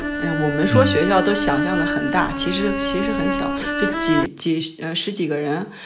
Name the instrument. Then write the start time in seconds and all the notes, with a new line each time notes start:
cello
0.00 D4
2.29 C#4
3.63 D4
3.92 E4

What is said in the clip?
嗯，我们说学校都想象的很大，其实其实很小，就几几呃十几个人，